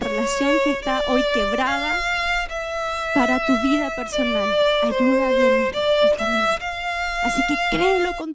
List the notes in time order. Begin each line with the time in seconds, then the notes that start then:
0.01 C#5
0.82 D5
1.66 F5
2.49 E5
4.12 D5
4.90 C5
5.73 D5
6.18 E5
6.59 F5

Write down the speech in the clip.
relación que está hoy quebrada, para tu vida personal. Ayuda viene en camino. Así que créelo con